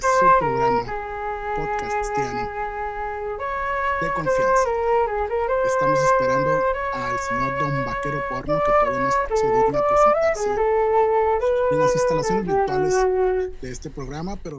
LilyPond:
\new Staff \with { instrumentName = "flute" } { \time 4/4 \tempo 4 = 142 c''4 ais'4 gis'2~ | gis'1 | cis''2 c''4 ais'4 | gis'8 ais'8 c''2. |
cis''1 | d''4 cis''4 a'4 d''4 | e''8 gis'8 a'2 b'4~ | b'4 a'8 g'8 fis'2 | }